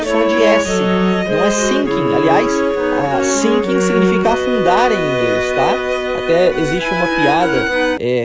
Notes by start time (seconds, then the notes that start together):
0.00 A3 E4 C#5
0.37 G#3
0.65 F#3 A4 D#5
1.26 G#3 G#4 C5
1.57 F#4
1.84 C#3 E4 G#4 C#5
2.44 C#4
2.74 B3 D#4
3.05 A#3 C#4 F#4
3.33 G#3 G#4
3.63 F#3 F#4 A#4
4.24 B3 B4 D#5
6.51 F#5
6.77 E4 G#5
7.08 D#4
7.40 C#4 A#4 F#5
7.67 B3 D#4 B4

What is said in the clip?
som de S. Não é sinking. Aliás, uh, sinking significa afundar em inglês, tá? Até existe uma piada é,